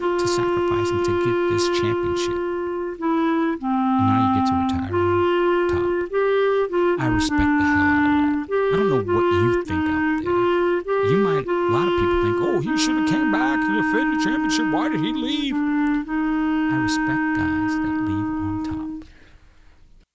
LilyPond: \new Staff \with { instrumentName = "clarinet" } { \time 4/4 \tempo 4 = 101 f'1~ | f'4 e'4 c'2~ | c'16 f'2 g'4 f'8 dis'16~ | dis'16 d'2 g'4 f'8.~ |
f'16 dis'4 f'4 g'4 f'8.~ | f'4~ f'16 dis'2~ dis'8.~ | dis'2 d'4 dis'4~ | dis'1 | }